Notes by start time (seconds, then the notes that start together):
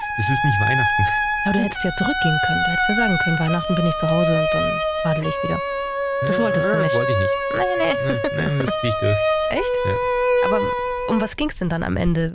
0.00 G#5
1.74 F#5
3.47 D#5
5.23 C#5
8.66 D#5
9.55 B4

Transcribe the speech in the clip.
Das ist nicht Weihnachten. Aber du hättest ja zurückgehen können. Du hättest ja sagen können, Weihnachten bin ich zu Hause und dann radel ich wieder. Das ja, wolltest du nicht. Wollte ich nicht. Nee, nee. Nee, nee das ziehe ich durch. Echt? Ja. Aber um was ging es denn dann am Ende?